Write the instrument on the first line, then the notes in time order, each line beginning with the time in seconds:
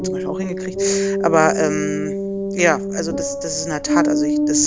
tuba
0.00 F#3
0.75 G3
3.10 C#4
3.86 D4